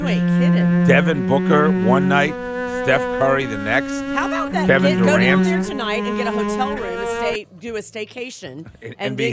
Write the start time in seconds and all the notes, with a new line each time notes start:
0.00 F3
1.13 F#3
2.26 B3
3.40 C#4
4.51 F#3
5.64 G#3
6.78 A#3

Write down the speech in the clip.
You ain't kidding. Devin Booker one night, Steph Curry the next. How about that? Kevin Get, go down Durant. there tonight and get a hotel room and stay, do a staycation, An and NBA